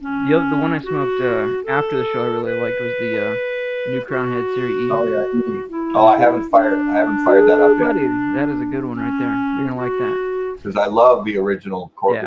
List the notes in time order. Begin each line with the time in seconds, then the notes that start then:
0.00 C#4
0.83 F#4
1.63 A4
2.44 B4
4.08 F#4
5.69 E4
6.50 D4
8.92 C#4
9.75 F#4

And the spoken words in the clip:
The other, the one I smoked uh, after the show, I really liked was the uh, the new Crown Head Series E. Oh, yeah. E. oh i haven't fired i haven't fired that up Ooh, yet buddy, that is a good one right there. You're gonna like that. because i love the original court Yeah.